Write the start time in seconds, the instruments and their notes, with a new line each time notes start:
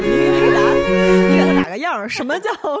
0.00 cello C#3, viola F4, violin G#4 C#5
0.80 cello F#3, viola F#4, violin A#4
1.27 viola C#4